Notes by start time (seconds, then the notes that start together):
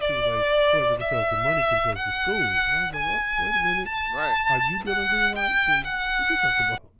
0.00 D5
1.00 E5
1.95 F#5
2.93 G#5
3.85 A5
4.86 F#5
5.35 G5
5.84 F#5